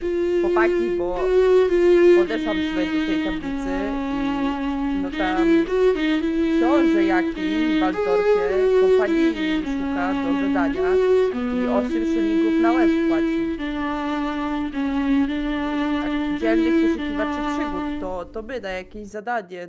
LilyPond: \new Staff \with { instrumentName = "viola" } { \time 4/4 \tempo 4 = 106 f'2 fis'4 f'4 | dis'2 cis'2~ | cis'4 dis'8 e'8 fis'8 dis'8 e'4~ | e'4 dis'4 gis'4 fis'4 |
e'8 dis'8 cis'2 fis'4 | b4 e'2. | d'2 cis'4 d'4~ | d'4 e'4 d'2 | }